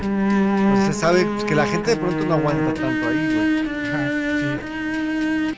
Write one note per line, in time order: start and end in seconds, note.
0.00 0.91 G3
0.91 1.84 G#3
1.84 2.76 D#3
2.76 3.65 D#4
3.65 4.57 D4
4.61 5.53 D#4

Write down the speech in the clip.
Entonces se sabe pues, que la gente de pronto no aguanta tanto ahí, güey. Ajá, sí.